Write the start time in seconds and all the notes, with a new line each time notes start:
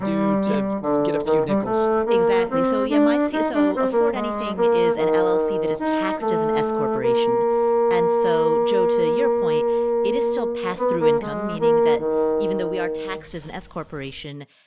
0.00 G3
0.81 D3
1.25 D#3
1.47 G3
1.65 A3
2.05 A#3
2.50 C4
2.89 D4
3.32 D#4
3.53 D4
3.76 C4
3.91 A#3
4.13 G#3
4.56 A#3
4.95 D#3
5.79 D#4
6.20 A3
7.01 A#3
10.77 B3
10.99 A#3
11.20 G#3
11.59 A#3
11.98 D#3